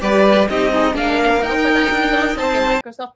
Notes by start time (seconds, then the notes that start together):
0.00 G3 G4 B4 D5
0.49 C4 D#4 G4 D#5
0.71 D#4 G#4
0.92 A#3 D4 A#4 F5
1.41 D#4 G5
1.90 D4
2.35 C4 C5 A5